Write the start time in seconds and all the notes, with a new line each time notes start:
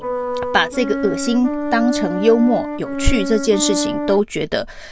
0.00 B3
0.70 C#4
1.42 D4
2.81 C#4
3.49 D4